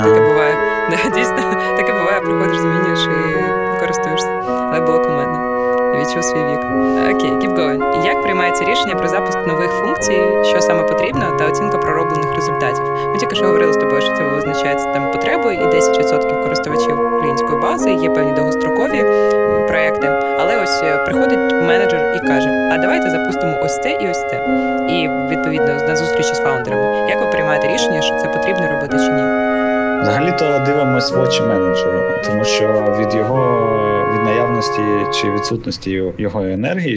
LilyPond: <<
  \new Staff \with { instrumentName = "trumpet" } { \time 4/4 \tempo 4 = 54 cis''4 dis''4 cis''2 | dis''2. f''4 | dis''2 cis''2 | dis''4 f''2 cis''4 |
dis''2 f''4 fis''4 | gis''8 fis''8 f''2 fis''4 | gis''2 fis''4 f''4 | dis''2 cis''2 | }
  \new Staff \with { instrumentName = "horn" } { \time 4/4 a'4. b'4. ais'4 | b'2 gis'2 | ais'4 c''4 gis'2~ | gis'4. ais'8 c''4 ais'4 |
gis'8 ais'8 c''4 cis''2 | dis''4 cis''2. | c''4 cis''4 dis''4 cis''4~ | cis''4 c''4 gis'2 | }
  \new Staff \with { instrumentName = "trombone" } { \time 4/4 e'4 fis'4 gis'4 fis'4~ | fis'2. f'4 | fis'8 f'8 dis'4 f'2 | c'4 cis'4 c'4 f'4 |
dis'4 gis'2 ais'4 | gis'2. ais'4 | dis'2 gis'2 | ais'4 gis'8 fis'8 f'2 | }
  \new Staff \with { instrumentName = "tuba" } { \time 4/4 a8 gis8 fis4 e4 fis4 | b2 c'4 cis'4 | fis4 gis4 cis2 | gis4 cis'4 a4 ais4 |
c'4 gis4 cis'4 c'8 ais8 | c'4 cis'4 c'4 ais4 | gis4 ais4 c'4 cis'4 | fis4 gis4 cis2 | }
>>